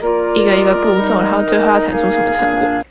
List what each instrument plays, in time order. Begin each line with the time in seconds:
0.00 bassoon A#3, clarinet F4, oboe A#4, flute D5
0.50 bassoon G#3
0.95 bassoon G3, clarinet D#4, flute D#5
1.45 bassoon D#3
1.90 bassoon A#3, oboe G#4, flute F5
2.37 bassoon A#2, clarinet D4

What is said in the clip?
一个一个步骤，然后最后要产出什么成果。